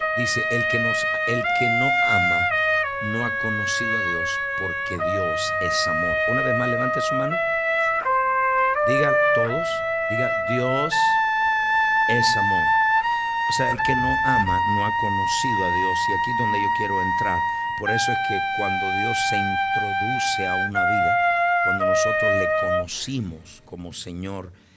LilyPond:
\new Staff \with { instrumentName = "trumpet" } { \time 4/4 \tempo 4 = 84 dis''2 f''4. dis''8 | cis''2. dis''4~ | dis''2~ dis''16 e''4 c''8.~ | c''16 d''4 e''2 a''8.~ |
a''2~ a''16 ais''4 a''8.~ | a''16 ais''2.~ ais''8.~ | ais''4 g''2.~ | g''4 f''4. dis''4. | }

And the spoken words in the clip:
dice, el que, nos, el que no ama no ha conocido a Dios porque Dios es amor. Una vez más, levante su mano. Diga todos, diga, Dios es amor. O sea, el que no ama no ha conocido a Dios. Y aquí es donde yo quiero entrar. Por eso es que cuando Dios se introduce a una vida, cuando nosotros le conocimos como Señor